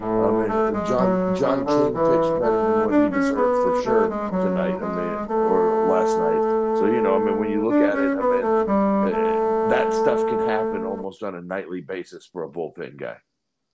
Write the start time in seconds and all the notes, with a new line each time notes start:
0.00 A2
0.48 A3
0.72 G#3
0.97 F#3
1.40 C#3
1.65 D3
1.94 E3
2.40 A3
2.89 D4
3.10 C#4
3.34 B3
3.84 A3
4.08 G#3
4.30 F#3
4.80 G#3
5.27 A3
7.67 D4
7.92 C#4
8.19 B3
8.41 A3
8.66 G3
9.10 A3